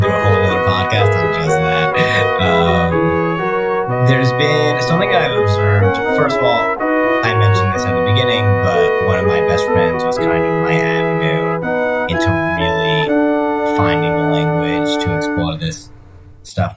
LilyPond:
<<
  \new Staff \with { instrumentName = "trumpet" } { \time 4/4 \tempo 4 = 124 dis''2 e''4 fis''4 | dis''4 e''8 dis''8 cis''2 | dis''2.~ dis''8 e''8 | fis''4 e''4 dis''4 cis''4 |
dis''1~ | dis''4 e''2. | fis''4 gis''4 a''4 fis''4~ | fis''1 | }
  \new Staff \with { instrumentName = "horn" } { \time 4/4 b'2. cis''4 | b'2. ais'4 | b'1 | ais'4 gis'8 ais'8 b'4 ais'4 |
b'1~ | b'1~ | b'2 a'2~ | a'1 | }
  \new Staff \with { instrumentName = "trombone" } { \time 4/4 gis'4 fis'4 gis'4 fis'4~ | fis'4 e'8 fis'8 gis'4 fis'4~ | fis'2. gis'4 | cis'8 dis'8 e'4 fis'2~ |
fis'2. gis'4 | a'8 fis'8 gis'2. | dis'4 e'2 d'4~ | d'1 | }
  \new Staff \with { instrumentName = "tuba" } { \time 4/4 gis8 ais8 b4 ais8 gis8 ais4 | b8 ais8 gis8 fis8 e4 fis4 | b,2 b8 ais8 gis4 | ais8 c'8 cis'4 dis'8 e'8 fis'8 fis8 |
b2 a4 gis4 | b4 e2. | b4 e'4 cis'4 d'4~ | d'1 | }
>>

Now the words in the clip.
do a whole another podcast on just that. Um, there's been something that I've observed. First of all, I mentioned this at the beginning, but one of my best friends was kind of my avenue into really finding the language to explore this stuff